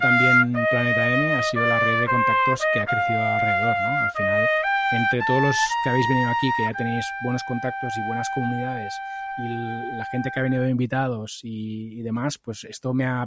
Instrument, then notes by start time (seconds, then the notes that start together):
trumpet
0.00 F5
0.54 D#5
1.54 D5
2.06 C5
2.59 D#5
2.87 F5
4.14 D#5
4.63 G5
5.19 A5
5.68 A#5
6.72 G5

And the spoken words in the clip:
también Planeta M ha sido la red de contactos que ha crecido alrededor, ¿no? Al final, entre todos los que habéis venido aquí, que ya tenéis buenos contactos y buenas comunidades, y la gente que ha venido de invitados y, y demás, pues esto me ha